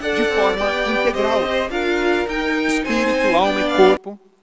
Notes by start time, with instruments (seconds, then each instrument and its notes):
0.00 cello D4, viola A4, violin D5 F#5
0.28 cello C4
0.56 cello B3, viola G4, violin G5
1.13 cello C4, violin C5 D#5
1.69 cello D4, viola F4, violin A#4 F5
2.27 cello D#4, viola D#4, violin G5
2.84 cello C4, violin C5 G#5
3.42 cello B3, viola D4, violin D5 G5
3.68 violin F5